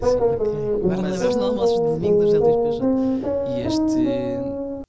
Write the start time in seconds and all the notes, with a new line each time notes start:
0.02 B3
0.19 A#3
0.38 G#3
0.82 F#3
1.20 B3
1.59 A#3
2.02 G#3
2.40 A#3
2.80 C4
3.22 C#4
3.64 D#4
4.04 C#4